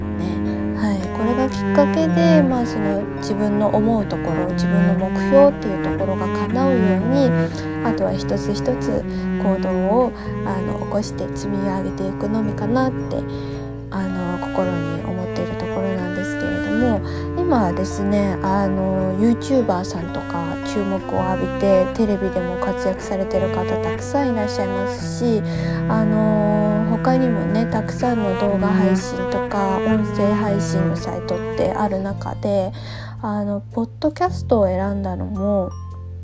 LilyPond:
\new Staff \with { instrumentName = "cello" } { \time 4/4 \tempo 4 = 60 gis,4 gis8 g8 f8 dis8 cis4 | dis8 f8 g8 dis8 gis8 fis8 e8 dis8 | cis4 fis4 gis4 cis4~ | cis2 cis'4 a4 |
d'4 d2. | cis'4 c'4 b4 a4 | b4 e2. | ais8 fis8 b8 a8 gis8 e8 a4 | }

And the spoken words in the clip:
ねはい、これがきっかけで、まあ、その自分の思うところ自分の目標っていうところが叶うようにあとは一つ一つ行動をあの起こして積み上げていくのみかなってあの心に思っているところなんですけれども 今はですねあの YouTuber さんとか注目を浴びてテレビでも活躍されてる方たくさんいらっしゃいますし あの他にもねたくさんの動画配信とか音声配信のサイトってある中であのポッドキャストを選んだのも